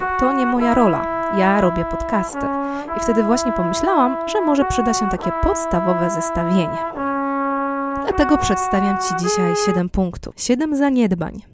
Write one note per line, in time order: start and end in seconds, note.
0.00 0.56 F#4
0.60 2.32 E4
2.32 2.87 C#4
2.87 4.59 E4
4.59 5.17 F#4
5.21 6.94 E4
6.94 8.10 C#4
8.10 9.23 F#4
9.23 9.79 G#4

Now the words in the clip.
to nie moja rola. Ja robię podcasty. I wtedy właśnie pomyślałam, że może przyda się takie podstawowe zestawienie. Dlatego przedstawiam Ci dzisiaj 7 punktów, 7 zaniedbań.